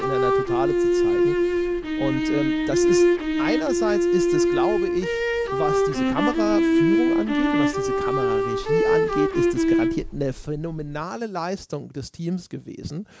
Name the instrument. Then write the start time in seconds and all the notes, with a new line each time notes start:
viola
0.00 G4
0.46 F4
1.83 D#4
2.72 F4
3.20 D#4
3.66 F4
5.02 A#4
5.47 G4
5.93 C4
6.16 D4
6.34 E4
7.27 D4
7.73 G4
8.65 A4
9.08 G4
9.33 F4
9.55 E4